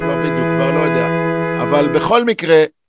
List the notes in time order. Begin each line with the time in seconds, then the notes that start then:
0.00 E3 E4 G#4 B4